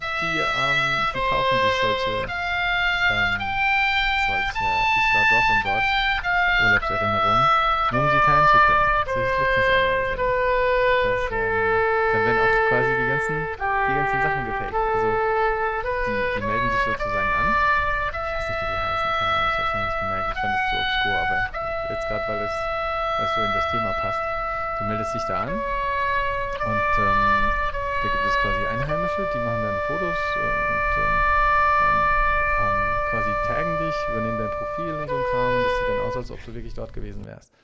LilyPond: \new Staff \with { instrumentName = "oboe" } { \time 4/4 \tempo 4 = 53 e''4 c''4 f''4 g''4 | a''4 g''8 f''8 e''4 d''4 | c''4 b'4 a'2 | g'4 a'4 b'8 cis''8 d''4 |
e''2 fis''4 e''4~ | e''2~ e''8 cis''4 d''8~ | d''8 cis''4 d''2~ d''8~ | d''2. b'4 | }